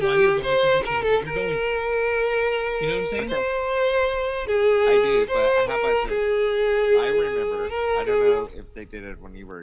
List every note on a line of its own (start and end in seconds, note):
0.00 0.40 G4
0.43 0.83 C5
0.85 1.02 A#4
1.02 1.22 A4
1.26 3.27 A#4
3.28 4.47 C5
4.47 5.27 G#4
5.27 5.67 C5
5.67 6.08 A#4
6.09 7.69 G#4
7.69 8.06 A#4
8.06 8.46 G#4